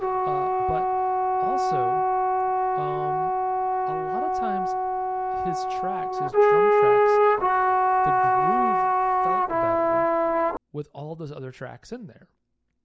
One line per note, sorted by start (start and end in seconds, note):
0.00 6.32 F#4
6.33 7.38 G#4
7.40 9.48 F#4
9.48 10.54 E4